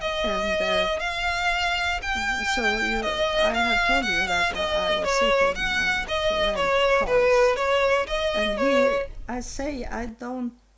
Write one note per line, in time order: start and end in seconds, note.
0.00 0.99 D#5
0.99 2.00 F5
2.02 3.02 G5
3.02 3.52 D#5
3.54 4.02 F5
4.02 4.27 F#5
4.27 4.52 F5
4.54 5.04 D#5
5.04 5.54 C#5
5.55 6.05 F#5
6.08 6.55 D#5
6.55 7.06 C#5
7.06 7.56 B4
7.56 8.06 C#5
8.06 8.57 D#5
8.57 9.07 C#5